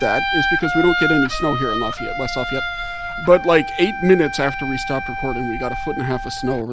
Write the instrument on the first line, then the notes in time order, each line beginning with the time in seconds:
oboe
0.00 G5
0.62 F5
1.29 D#5
1.96 F5
3.29 G5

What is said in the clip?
that is because we don't get any snow here in Lafayette, West Lafayette. But like eight minutes after we stopped recording, we got a foot and a half of snow over